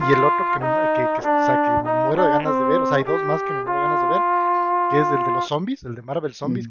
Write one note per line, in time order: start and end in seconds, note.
0.00 0.60 F4
0.61 1.22 D#4
1.23 1.84 D4
1.84 2.14 D#4
2.16 2.43 D4
2.43 3.04 C4
3.05 3.66 G4
3.66 5.48 F4